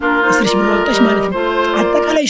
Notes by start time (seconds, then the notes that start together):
0.00 A#3 D4 F4 A#4
0.21 D#4 C5
0.43 F4 A#4 D5
0.65 A3
0.84 G3 G4 D#5
1.30 A3 F4 C5
1.72 A#3 D5
1.97 A#4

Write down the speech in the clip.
አስር ሺህ ብር አወጣች ማለት ነው። አጠቃላይ